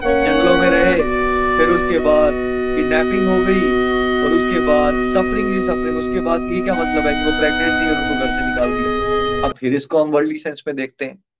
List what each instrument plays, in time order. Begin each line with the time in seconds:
0.00 tuba A#3, viola C#4, saxophone C#5, oboe F#5
0.96 tuba B3, viola F#4, saxophone B4, oboe D5
1.96 oboe D#5
6.69 viola D#4, oboe F#5
8.61 viola G#4, oboe D#5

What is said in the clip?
जंगलों में रहे, फिर उसके बाद किडनैपिंग हो गई, और उसके बाद सफरिंग जी सफरिंग उसके बाद ये क्या मतलब है कि वो प्रेग्नेंट थी और उनको घर से निकाल दिया? अब फिर इसको हम वर्ल्डली सेंस में देखते हैं,